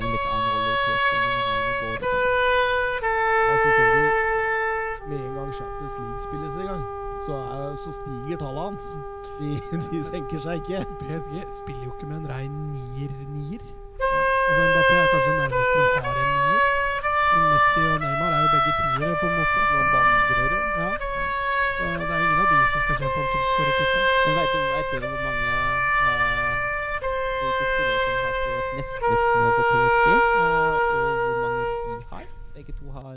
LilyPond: \new Staff \with { instrumentName = "oboe" } { \time 4/4 \tempo 4 = 60 cis''2 b'4 a'4~ | a'4 g'2.~ | g'1~ | g'2 c''4. b'8 |
cis''4 d''4 e''4 d''4~ | d''4 cis''4 d''4 c''4~ | c''4 d''2 c''4~ | c''4 ais'2. | }